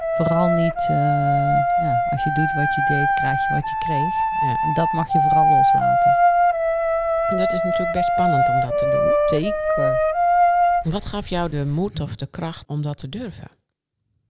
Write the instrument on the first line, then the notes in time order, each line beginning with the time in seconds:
flute
0.00 E5
0.74 F5
2.16 G5
3.61 A5
5.08 G5
5.80 F5
6.52 E5
7.94 F5
8.67 D5
9.42 D#5
10.12 F5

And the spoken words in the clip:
Vooral niet, eh, ja, als je doet wat je deed, krijg je wat je kreeg. Ja. En dat mag je vooral loslaten. Dat is natuurlijk best spannend om dat te doen. Zeker. Wat gaf jou de moed of de kracht om dat te durven?